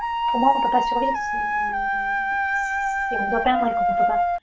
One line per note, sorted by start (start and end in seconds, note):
0.00 1.14 A#5
1.14 1.72 G#5
1.72 3.47 G5
3.51 4.38 F5